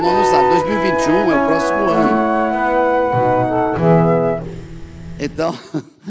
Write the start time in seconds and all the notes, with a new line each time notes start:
0.00 D#4 F#4 B4 A5
0.64 E4 G#5
0.98 D#4
1.28 C#4 C#5
1.58 B3
1.89 A3 F#5
2.51 B3 B4
3.13 B2 D#4
3.47 A4
3.77 E3 B3 G#4 E5